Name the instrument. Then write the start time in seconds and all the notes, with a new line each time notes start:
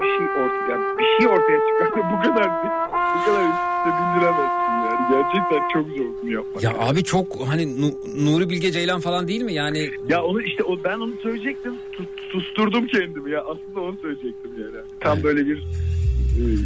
trombone
0.00 G4
0.96 A4
1.92 E4
2.93 F4
5.80 G4